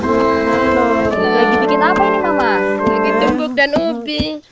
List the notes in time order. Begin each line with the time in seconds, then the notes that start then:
0.00 A3 C4 E4 C5
1.10 F#3 A3 D4 D5
1.67 C5
2.22 G3 B4
2.78 A3 C5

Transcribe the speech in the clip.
Halo. Lagi bikin apa ini Mama? Lagi tumbuk dan ubi.